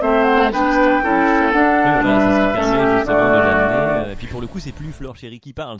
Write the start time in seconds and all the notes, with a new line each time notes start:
0.00 A3 C4 C5 E5
0.23 F#5
0.51 B3 D4 B4 G5
1.02 C#4 E4 A4
1.52 D4 F#5
2.03 G3 B4 E5
2.55 A3 C#4 A4
2.78 G4
3.03 D3 A3 F#4 D5